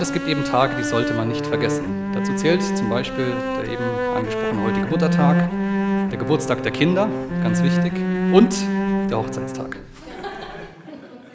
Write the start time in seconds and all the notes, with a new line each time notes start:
0.00 C#4
0.63 D4
1.22 D3
1.85 G3
3.04 C4
3.66 B3
4.24 A3
4.54 G3
4.90 F3
5.48 G3
6.10 C3
7.29 F3
7.90 F#3
8.50 G3
9.12 C3